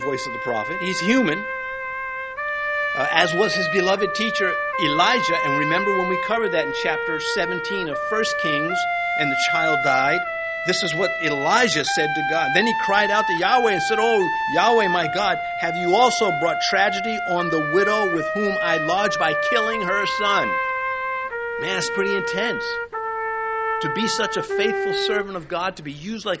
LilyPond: \new Staff \with { instrumentName = "trumpet" } { \time 4/4 \tempo 4 = 76 c''2. d''4 | dis''4 d''4 c''2 | ais'2 d''4 f''4~ | f''4 e''2 g''4 |
a''4 g''4 a''4 f''4~ | f''2 d''4 dis''4 | d''4 c''2 ais'4~ | ais'4 a'2 g'4 | }